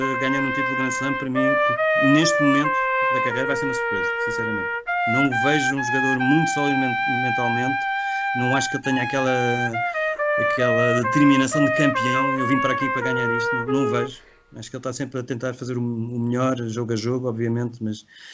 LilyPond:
\new Staff \with { instrumentName = "trumpet" } { \time 4/4 \tempo 4 = 136 c''2. d''4 | dis''4 d''4 c''4. ais'8~ | ais'2. f''4 | g''4 gis''4 g''2~ |
g''1 | gis''4 g''4 f''8 dis''8 d''4 | dis''4 c''4 dis''4 c''4 | cis''4 c''8 ais'4. gis'4 | }